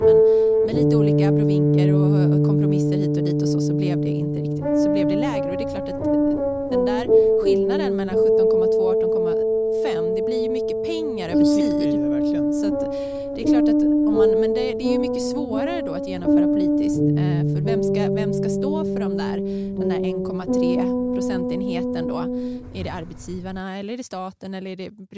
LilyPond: \new Staff \with { instrumentName = "tuba" } { \time 4/4 \tempo 4 = 85 a4 d2.~ | d2~ d8 d'4 cis'8~ | cis'8 d'8 cis'8 b8 a8 g4 a8~ | a1 |
d'2 cis'4 d'4 | a4 b4 cis'4 d'4 | d4 g2. | fis4 b2. | }